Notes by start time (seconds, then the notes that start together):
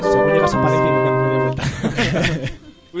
0.00 G3 D4 B4 D5
0.28 G4
0.40 F4
0.51 C3 D#4 G4 C5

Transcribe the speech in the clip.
eso. Según llegas a Palencia y te tengo media vuelta. Uy,